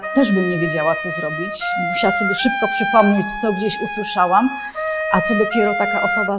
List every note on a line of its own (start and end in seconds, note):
0.01 1.59 D#5
1.60 2.38 F5
2.38 3.13 G5
3.13 4.71 G#5
4.74 5.50 D#5
5.50 6.29 F5